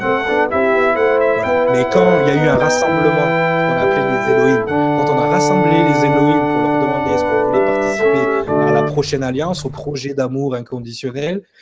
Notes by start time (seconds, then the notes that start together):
0.00 A3 C4 A4 F#5
0.27 B3 D4
0.50 C4 E4 G4 E5
0.74 B3
0.93 A3 C5 F#5
1.20 E5
1.42 B3 B4 G5
1.67 F#5
1.88 A3 C5
2.34 B3 D#4 B4
2.58 G5
2.81 E3 E4
3.80 G3
4.25 A3 A4
4.66 D3 D4 F#5
6.11 D4
6.81 C#4
7.05 B3 B4
7.28 A3
7.52 G3 E5
7.98 A3 C#4 A4
8.23 G4
8.44 D3 A3 F#4 D5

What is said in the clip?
Hein. Voilà. Mais quand il y a eu un rassemblement, qu'on a appelé les Elohim, quand on a rassemblé les Elohim pour leur demander est-ce que vous voulez participer à la prochaine alliance, au projet d'amour inconditionnel,